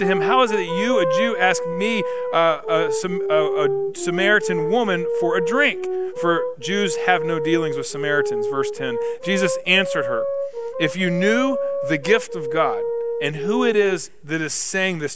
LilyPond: \new Staff \with { instrumentName = "horn" } { \time 4/4 \tempo 4 = 137 g'4 a'8 b'8 c''4 b'4~ | b'2 a'4 g'4~ | g'4 f'4 a'4 ais'4~ | ais'4 fis'4 b'4 ais'4~ |
ais'2 gis'2 | ais'4 c''4 cis''2 | ais'8 c''8 cis''2~ cis''8 b'8 | ais'2~ ais'8 gis'4 g'8 | }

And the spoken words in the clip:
to him, How is it that you, a Jew, ask me, uh, a, a, a Samaritan woman, for a drink? For Jews have no dealings with Samaritans. Verse 10. Jesus answered her, If you knew the gift of God and who it is that is saying this